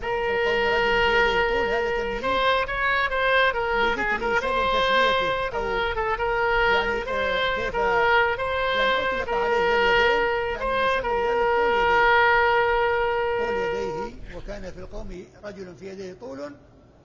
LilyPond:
\new Staff \with { instrumentName = "oboe" } { \time 4/4 \tempo 4 = 136 ais'1~ | ais'4 c''4 cis''4 c''4 | ais'4 gis'8 ais'8 c''2~ | c''8 ais'4 a'8 ais'2 |
c''4. ais'4. c''4~ | c''4 ais'2. | c''4 ais'2.~ | ais'1 | }